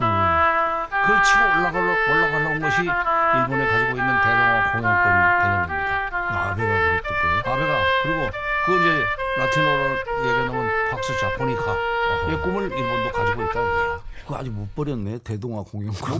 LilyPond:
\new Staff \with { instrumentName = "oboe" } { \time 4/4 \tempo 4 = 137 e'2 g'2 | a'2 g'8 f'8 e'4 | a'4 g'2 f'4~ | f'4 g'4 f'4 a'4 |
d''4 c''2 d''4~ | d''4 c''2 ais'4 | a'4 c''4 ais'2~ | ais'4 c''4 ais'8 a'8 ais'4 | }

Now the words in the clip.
음. 그걸 치고 올라가려 올라가려는 것이 일본에 가지고 있는 대동아 공영권 개념입니다. 그 아베가 그랬던 거예요? 아베가 그리고 그걸 이제 라틴어로 얘기하면 박스 자포니카 의 꿈을 일본도 가지고 있다 이거야. 그거 아직 못 버렸네 대동아 공영권.